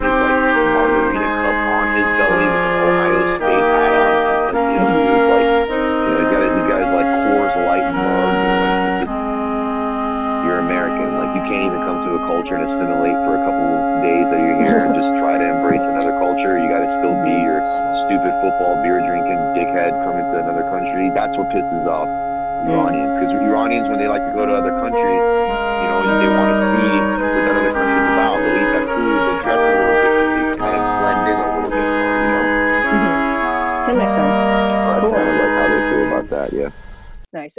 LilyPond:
<<
  \new Staff \with { instrumentName = "flute" } { \time 4/4 \tempo 4 = 53 c''2 d''4 dis''4 | f''4 dis''4 f''4 fis''4 | dis''2. f''4~ | f''1~ |
f''1~ | f''2. dis''8 cis''8 | b'8 ais'8 b'8 cis''8 ais'4 gis'4 | b'4 cis''4 dis''4 b'4 | }
  \new Staff \with { instrumentName = "oboe" } { \time 4/4 g'4 gis'2 g'4 | ais'4. gis'4. ais'4 | gis'1~ | gis'1~ |
gis'1~ | gis'2 ais'2 | gis'8 g'8 gis'8 ais'8 g'4 dis'4 | gis'2 ais'4 gis'4 | }
  \new Staff \with { instrumentName = "clarinet" } { \time 4/4 dis'2 f'4 ais4 | cis'4 dis'4 cis'2 | c'2. cis'4~ | cis'1~ |
cis'1~ | cis'2. dis'4~ | dis'8 cis'8 dis'8 cis'8 ais8 dis'8 b4 | dis'4 cis'8 b8 ais4 dis'4 | }
  \new Staff \with { instrumentName = "bassoon" } { \time 4/4 c'8 ais8 gis4 f4 dis4 | ais4 c'4 cis'4 fis4 | gis2. cis'4~ | cis'2.~ cis'8. cis16~ |
cis1 | cis'4. c'8 ais8 gis8 g4 | gis4 cis4 dis4 gis,4 | gis4 e'4 g4 gis4 | }
>>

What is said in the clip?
his like margarita cup on his belly with an Ohio State hat on. And it's like, ew, Mhm. dude, like, you know, he's got his, he's got his like Coors Light mugs and like it's just you're American. Like you can't even come to a culture and assimilate for a couple days that you're here and just try to embrace another culture. You got to still be Mhm. your stupid football beer drinking dickhead coming to another country. That's what pisses off Mm. Iranians because Iranians when they like to go to other countries, you know, they want to see what that other country's about. They'll eat that food. They'll dress a little differently to kind of blend in a little bit more. You know, hmm That makes sense. so that's Cool. kind of like how they feel about that. Yeah. Nice.